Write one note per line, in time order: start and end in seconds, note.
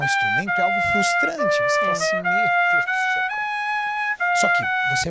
0.00 0.44 G5
0.46 1.34 F5
1.37 1.99 D5
1.99 2.21 D#5
2.24 2.86 F5
2.86 3.29 F#5
3.29 4.16 G#5
4.19 4.62 F5
4.62 5.04 F#5